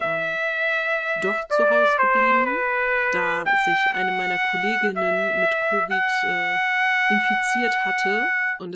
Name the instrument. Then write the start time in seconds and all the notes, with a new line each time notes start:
trumpet
0.00 E5
1.50 D5
1.98 C5
2.45 B4
3.45 G5
3.93 F#5
4.95 E5
5.89 F#5